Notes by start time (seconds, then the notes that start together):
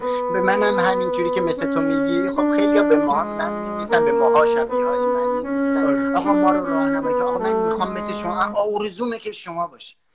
0.00 B3
1.56 C#4
2.35 D4
3.10 G#3
3.88 A#3
4.68 B3
5.42 C#4
6.23 D4
6.62 C#4
7.01 B3
7.38 A3
7.76 G#3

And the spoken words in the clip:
به منم همینجوری که مثل تو میگی خب خیلی به ما من می‌نویسم به ماها شبیه های من می‌نویسن. آره. آقا ما رو راهنمایی که آقا من می‌خوام مثل شما آرزومه که شما باشه.